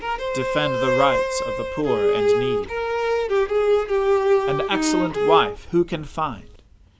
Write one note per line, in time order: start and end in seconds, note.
0.00 0.18 A#4
0.18 1.82 C5
1.82 2.65 G#4
2.68 3.29 A#4
3.29 3.49 G4
3.49 3.88 G#4
3.88 4.70 G4
4.71 5.12 D#4
5.14 5.55 G#4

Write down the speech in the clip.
defend the rights of the poor and needy. An excellent wife who can find?